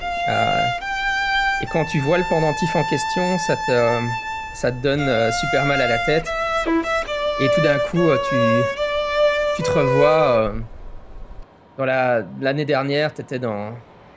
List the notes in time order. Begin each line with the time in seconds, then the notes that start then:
0.00 F5
0.80 G5
1.66 A5
4.97 F5
6.25 E5
6.66 E4
6.83 E5
7.06 D5
7.95 C#5
8.76 D5
9.60 B4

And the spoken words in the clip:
Euh, et quand tu vois le pendentif en question, ça te, ça te donne euh, super mal à la tête. Et tout d'un coup, euh, tu, tu te revois. euh, dans la- l'année dernière, tu étais dans,